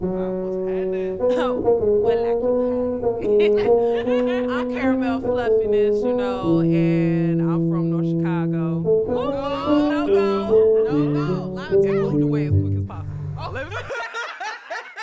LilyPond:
\new Staff \with { instrumentName = "tuba" } { \time 4/4 \tempo 4 = 149 fis2. b4 | ais8 gis8 ais4 b4. ais8 | gis4 ais4 b2 | c'4 b8 a8 gis4 b4 |
e1~ | e2 a8 b8 cis'4 | d'4 g4 a4 d4 | fis4 g4 d4 g,4 | }